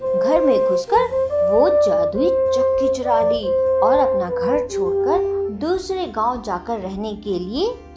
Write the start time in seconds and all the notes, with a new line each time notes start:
0.00 C5
0.87 A#4
1.09 C5
1.30 D5
2.14 C5
3.02 D5
3.42 C5
4.28 B4
4.69 G4